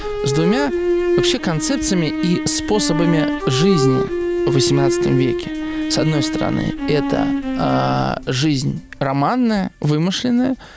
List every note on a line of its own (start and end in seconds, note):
0.00 0.67 G#4
0.68 1.35 F4
1.38 2.73 D#4
2.73 3.40 D4
3.40 4.07 G4
4.08 5.42 F4
5.42 6.77 D#4
6.78 7.42 C#4
7.42 8.09 C4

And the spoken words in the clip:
с двумя вообще концепциями и способами жизни в XVIII веке. С одной стороны, это э, жизнь романная, вымышленная,